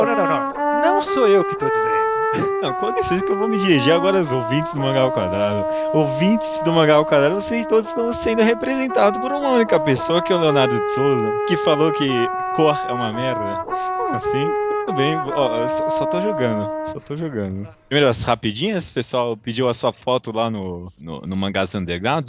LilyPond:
\new Staff \with { instrumentName = "trombone" } { \time 4/4 \tempo 4 = 113 cis'4 d'4 g'4 a'4~ | a'8 g'8 fis'4 g'4 cis'4 | e'4 dis'2.~ | dis'2~ dis'8. e'4~ e'16~ |
e'8. fis'4 e'8 dis'8 e'4 gis'16~ | gis'2~ gis'8. fis'4~ fis'16~ | fis'8. e'4 fis'4 gis'4~ gis'16 | fis'8. e'16 dis'2. | }